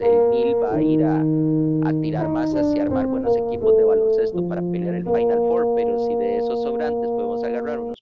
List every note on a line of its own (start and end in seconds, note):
0.01 0.72 A#3
0.72 2.17 D#3
2.18 2.53 D#4
2.53 2.89 D4
2.90 3.24 C4
3.24 3.60 A#3
3.61 4.33 A3
4.33 5.05 F3
5.05 7.94 A#3